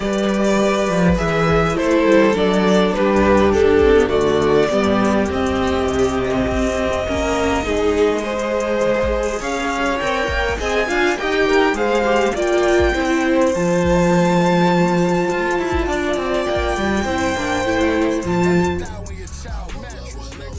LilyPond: <<
  \new Staff \with { instrumentName = "violin" } { \time 4/4 \tempo 4 = 102 d''2 e''4 c''4 | d''4 b'4 a'4 d''4~ | d''4 dis''2.~ | dis''1 |
f''4 g''4 gis''4 g''4 | f''4 g''2 a''4~ | a''1 | g''2. a''4 | }
  \new Staff \with { instrumentName = "violin" } { \time 4/4 b'2. a'4~ | a'4 g'2 fis'4 | g'1 | ais'4 gis'4 c''2 |
cis''2 dis''8 f''8 dis''8 ais'8 | c''4 d''4 c''2~ | c''2. d''4~ | d''4 c''2. | }
  \new Staff \with { instrumentName = "viola" } { \time 4/4 g'2 gis'4 e'4 | d'2~ d'8 c'16 b16 a4 | b4 c'2. | cis'4 dis'4 gis'2~ |
gis'4 ais'4 gis'8 f'8 g'4 | gis'8 g'8 f'4 e'4 f'4~ | f'1~ | f'4 e'8 d'8 e'4 f'4 | }
  \new Staff \with { instrumentName = "cello" } { \time 4/4 g4. f8 e4 a8 g8 | fis4 g4 d'4 d4 | g4 c'4 c4 c'4 | ais4 gis2. |
cis'4 c'8 ais8 c'8 d'8 dis'4 | gis4 ais4 c'4 f4~ | f2 f'8 e'8 d'8 c'8 | ais8 g8 c'8 ais8 a4 f4 | }
>>